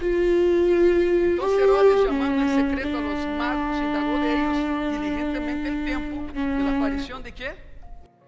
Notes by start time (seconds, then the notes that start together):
0.00 F4
1.40 G4
2.08 C#4
2.82 D4
6.34 C#4